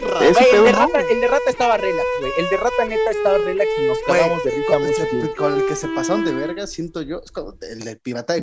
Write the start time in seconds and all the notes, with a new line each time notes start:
0.00 B4
0.44 C#5
0.87 B4
1.56 A#4
1.77 B4
2.21 C#5
2.67 B4
2.88 A4
3.12 G#4
3.57 A4
4.02 B4
4.46 A4
5.36 G4
5.81 E4